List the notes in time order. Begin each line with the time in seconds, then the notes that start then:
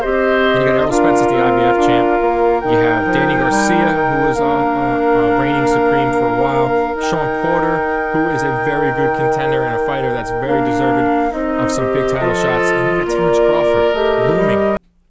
0.00 C4 G4 C5 D#5
0.88 D4 F4 A#4 F5
1.31 C4
1.76 D4
2.21 A#3
2.60 D#3 D#4 G5
3.04 F3
3.49 G3
3.93 D#3
4.34 A#3 D4 F5
6.94 D#4 G5
8.69 D#3
10.44 A#3 D4 F5
11.30 C4 D#4 D#5
11.76 G4
12.19 F3 F4 A4
13.05 A#3 A#4 D5
13.92 A3 G4 D#5
14.37 G3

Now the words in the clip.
And you got Errol Spence as the IBF champ. You have Danny Garcia, who was uh, uh, uh, reigning supreme for a while. Sean Porter, who is a very good contender and a fighter that's very deserved of some big title shots. And you got Terrence Crawford looming,